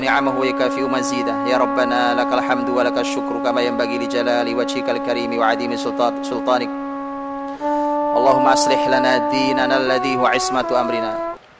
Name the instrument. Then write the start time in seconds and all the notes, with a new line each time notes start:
trombone
0.00 C#4
7.59 D4
9.85 F#4
10.61 E4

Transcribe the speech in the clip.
نعمه ويكافئ مزيده. يا ربنا لك الحمد ولك الشكر كما ينبغي لجلال وجهك الكريم وعظيم سلطانك. اللهم أصلح لنا ديننا الذي هو عصمة أمرنا